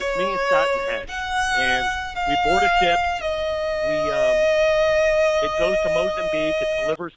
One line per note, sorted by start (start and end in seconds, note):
0.00 1.05 C#5
1.08 2.15 F#5
2.15 3.21 F5
3.21 6.95 D#5